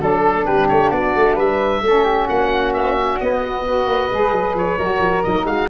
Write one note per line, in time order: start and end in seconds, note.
0.00 0.46 F#3
0.00 1.82 D4
0.00 0.46 A4
0.00 0.45 A4
0.45 0.69 G3
0.45 0.91 G4
0.45 0.67 B4
0.68 0.91 A3
0.68 0.90 C#5
0.90 1.13 B3
0.90 1.34 F#4
0.90 1.35 D5
1.15 1.37 A3
1.34 1.82 G3
1.34 1.80 B4
1.34 2.28 E5
1.82 2.27 A3
1.82 3.20 C#4
1.82 2.03 A4
2.03 2.25 G4
2.25 3.20 A#3
2.25 3.62 F#4
2.25 2.73 F#5
2.73 3.19 E5
3.20 3.65 B3
3.20 3.86 B3
3.20 4.56 D#5
3.66 4.10 F#4
3.66 4.78 B4
3.86 4.09 A#3
4.10 4.32 G#3
4.10 4.78 G#4
4.32 4.54 F#3
4.54 4.77 F3
4.54 5.23 C#5
4.77 4.99 F#3
4.77 5.24 F#4
4.77 5.45 A#4
4.99 5.22 F3
5.23 5.45 F#3
5.23 5.68 D#4
5.23 5.45 D#5
5.45 5.68 G#3
5.45 5.68 F#4
5.45 5.68 F5